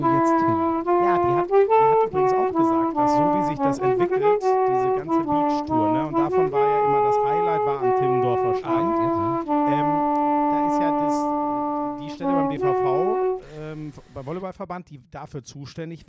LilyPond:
\new Staff \with { instrumentName = "saxophone" } { \time 4/4 \tempo 4 = 143 e'2 f'4. g'8 | a'4 fis'4 e'4 d'4~ | d'8 cis'8 fis'8 f'16 fis'16 gis'8 fis'4. | e'8 d'4 dis'4 e'8 fis'8 gis'8~ |
gis'2~ gis'8 fis'4.~ | fis'8 e'2 d'4.~ | d'1~ | d'4 cis'4 fis'2 | }